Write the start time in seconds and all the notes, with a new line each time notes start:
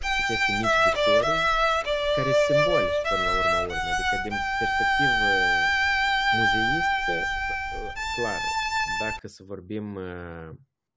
0.03 G5
0.63 E5
0.95 D5
1.22 E5
1.85 D5
3.04 E5
3.69 F#5
4.30 G5
7.95 A5